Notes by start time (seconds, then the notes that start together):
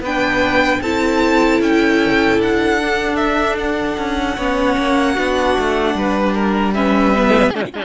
0.00 B3 D4 B4 G5
0.81 C4 E4 A4 A5
1.60 C#4 G5
2.38 D4 F#5
2.80 D4
3.16 E5
3.58 F#5
3.97 C#4
4.36 B3 C#4 C#5
4.77 A#3
5.13 B3 D4 F#4
5.58 A3
5.94 G3 B4
6.34 A#4
6.73 C#4 B4 E5
7.15 B3